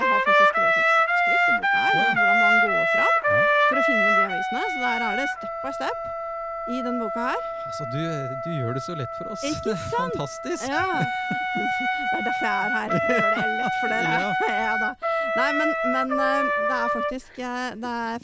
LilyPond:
\new Staff \with { instrumentName = "trumpet" } { \time 4/4 \tempo 4 = 112 c''8 d''8 e''4 f''4 g''4 | f''4 e''4 d''4 e''4 | fis''2 e''2~ | e''1~ |
e''1 | fis''1 | e''4 fis''2. | e''2 d''2 | }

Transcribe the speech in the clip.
jeg har faktisk skrevet en oppskrift i boka her, oh, ja. om hvordan man går fram Ja. for å finne de avisene. Så der er det step by step i den boka her. Altså, du, du gjør det så lett for oss. Ikke er Fantastisk! Ja. Det er derfor jeg er her, for å gjøre det lett for dere. Ja. Ja, da. Nei, men, men eh, det er faktisk, eh, det er